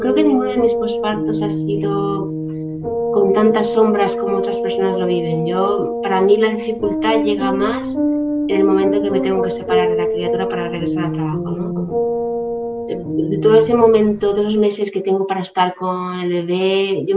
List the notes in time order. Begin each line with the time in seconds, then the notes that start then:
0.00 G#3
0.58 A#3
1.12 D#3
2.83 A#3
6.82 D#4
7.08 D4
7.39 C4
7.94 D4
8.50 D#4
8.80 D4
9.09 C4
9.33 A#3
9.66 A3
10.22 A#3
10.78 D#3
11.32 F3
11.90 A#3
13.04 D#3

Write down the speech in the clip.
Creo que ninguno de mis pospartos ha sido con tantas sombras como otras personas lo viven. Yo, para mí la dificultad llega más en el momento en que me tengo que separar de la criatura para regresar al trabajo, ¿no? De todo ese momento, de los meses que tengo para estar con el bebé, yo